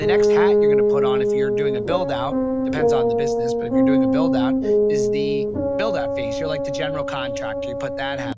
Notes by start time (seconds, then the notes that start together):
0.00 G#3
1.87 C#4
2.30 C4
2.78 A#3
3.70 C4
4.62 G#3
5.54 C#4